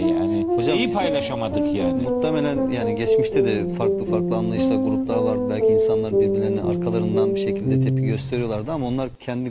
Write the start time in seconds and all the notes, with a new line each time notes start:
0.00 E4
0.47 F4
1.00 C#4
1.51 D4
1.79 C4
2.03 B3
2.55 C4
2.79 A#3
3.04 A3
3.33 G3
3.57 F3
3.80 G3
4.07 F3
4.55 C4
5.09 B3
5.58 A3
6.11 G3
6.62 F3
7.12 G3
7.64 C3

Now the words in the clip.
yani? Hocam, İyi paylaşamadık yani. Muhtemelen yani geçmişte de farklı farklı anlayışlar, gruplar vardı. Belki insanlar birbirlerine arkalarından bir şekilde tepki gösteriyorlardı ama onlar kendi